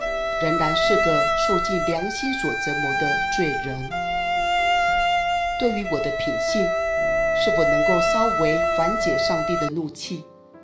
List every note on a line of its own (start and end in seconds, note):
0.00 1.94 E5
1.97 3.90 G5
3.90 5.84 F5
5.84 9.69 E5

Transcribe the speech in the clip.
仍然是个受尽良心所折磨的罪人。对于我的品性，是否能够稍微缓解上帝的怒气，